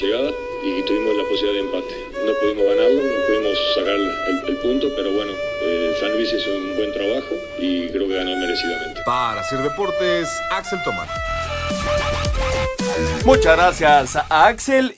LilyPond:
\new Staff \with { instrumentName = "violin" } { \time 4/4 \tempo 4 = 141 b'1~ | b'4 cis''4 b'4 cis''4 | d''4 e''4. d''4.~ | d''1~ |
d''2. fis''4~ | fis''4 e''2 d''4 | e''4 f''4 e''4 d''4~ | d''4 c''4 b'4 a'4 | }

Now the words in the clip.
llegada y tuvimos la posibilidad de empate. No pudimos ganarlo, no pudimos sacar el, el punto, pero bueno, eh, San Luis un buen trabajo y creo que ganó merecidamente. Para Sir Deportes, Axel Tomás. Muchas gracias a Axel.